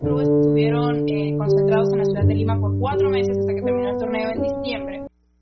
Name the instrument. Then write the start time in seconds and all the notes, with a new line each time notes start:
tuba
0.02 D3
1.45 G3
2.19 G2
2.92 G3
3.62 B3
4.37 C#4